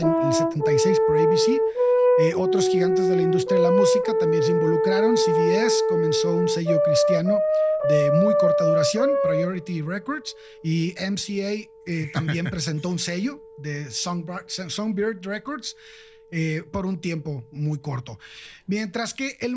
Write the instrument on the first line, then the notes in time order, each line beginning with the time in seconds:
horn
0.01 E4
0.59 A4
1.75 B4
2.31 F#4
3.46 B4
4.04 A4
6.65 D5
7.25 D#5
7.80 D5
8.95 C#5
9.51 A4